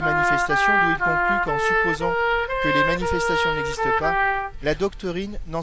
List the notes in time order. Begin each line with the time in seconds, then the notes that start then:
0.00 F4
0.48 G4
0.99 F4
1.46 A4
2.00 A#4
2.48 C5
3.00 A#4
3.77 A4
4.01 G4